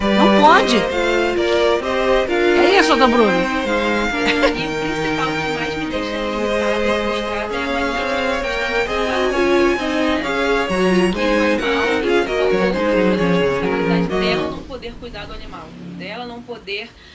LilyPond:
<<
  \new Staff \with { instrumentName = "violin" } { \time 4/4 \tempo 4 = 132 d''4 dis''4 f''4 d''4 | dis''4 f''4 g''2 | f''2 g''2~ | g''4 dis''2.~ |
dis''8 f''2 g''4 gis''8~ | gis''2~ gis''8 f''4 ais''8~ | ais''8 gis''4 fis''4 f''8 dis''8 cis''8 | c''4 cis''4 ais'4 dis''4 | }
  \new Staff \with { instrumentName = "violin" } { \time 4/4 b'4 c''2 ais'4 | c''4 ais'2 c''4~ | c''4 ais'2.~ | ais'4 c''2.~ |
c''8 cis''2. dis''8~ | dis''8 cis''4 dis''4 cis''4.~ | cis''8 c''4 ais'4 gis'8 ais'4 | gis'2. fis'4 | }
  \new Staff \with { instrumentName = "viola" } { \time 4/4 g'2 f'2 | g'4 f'4 dis'2~ | dis'4 d'4 dis'2~ | dis'2 gis'2~ |
gis'2~ gis'8 ais'4 gis'8 | fis'8 f'4 dis'4 gis'4 fis'8 | f'8 dis'4 cis'8 dis'8 f'8 fis'4 | dis'4 cis'2 ais4 | }
  \new Staff \with { instrumentName = "cello" } { \time 4/4 g4 c'8 ais8 a4 ais4 | c'4 d'4 dis'4 c'4 | gis4 ais4 dis2~ | dis4 gis2.~ |
gis8 cis'4 c'4 ais4 c'8~ | c'8 cis'4 c'4 cis'4 fis8~ | fis8 gis4 ais8 c'8 cis'8 ais8 fis8 | gis8 fis8 f8 cis8 fis8 f8 fis8 dis8 | }
>>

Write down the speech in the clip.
Não pode. É isso, doutora Bruna? É, com certeza. E o principal, que mais me deixa irritada e frustrada é a mania que as pessoas têm de culpar o outro, né? Ela adquire o animal e culpa o outro pela responsabilidade dela não poder cuidar do animal, dela não poder